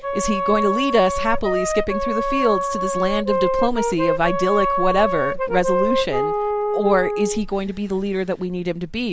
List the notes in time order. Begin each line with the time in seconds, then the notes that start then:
0.00 C#5
1.41 D#5
1.86 C#5
3.24 C5
3.72 A#4
3.96 C5
4.20 C#5
5.37 C5
5.48 A#4
5.62 C5
6.07 G#4